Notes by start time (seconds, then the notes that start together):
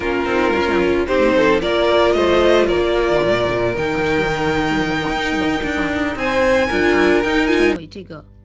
0.00 A#3 C#4 F4 A#4
0.25 C4 D#4
0.53 C#4 F4
1.06 C4 D#4 G4 C5
1.36 A4
1.60 A#3 F4 A#4 D5
2.12 A3 C5 D#5
2.67 A#3 A#4 D5
3.22 A#2
3.75 D#3 D#4 G5
5.07 D#4
5.63 D4
6.15 C4 C5 G#5
6.67 D4 F4 A#4
7.23 D#4 G5
7.46 F4 G#5